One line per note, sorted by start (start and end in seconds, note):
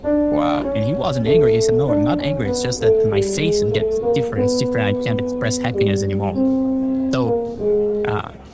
0.03 0.62 D4
0.62 1.24 C#4
1.25 1.87 A3
1.87 2.18 D4
2.18 2.45 C#4
2.45 2.76 B3
2.80 3.11 A3
3.11 3.40 G3
3.40 3.71 G#3
3.71 4.02 A3
4.02 4.33 A#3
4.36 5.73 B3
5.73 6.34 G3
6.34 7.26 C4
7.26 7.57 A#3
7.59 8.19 G#3